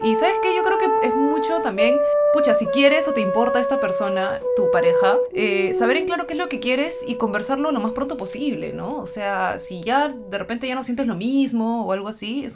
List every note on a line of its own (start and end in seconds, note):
0.00 1.75 A4
1.76 2.64 D5
2.64 4.40 C#5
4.41 5.29 B4
5.32 6.18 F#4
6.18 10.59 B4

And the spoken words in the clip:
Y sabes que yo creo que es mucho también, pucha, si quieres o te importa esta persona, tu pareja, eh, saber en claro qué es lo que quieres y conversarlo lo más pronto posible, ¿no? O sea, si ya de repente ya no sientes lo mismo o algo así, es